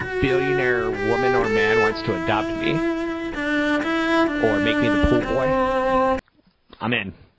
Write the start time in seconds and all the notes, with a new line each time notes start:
0.00 F#4
0.94 G4
1.44 A4
1.90 E4
3.34 D4
3.83 E4
4.27 D4
5.23 C4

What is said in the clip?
billionaire woman or man wants to adopt me, or make me the pool boy, I'm in.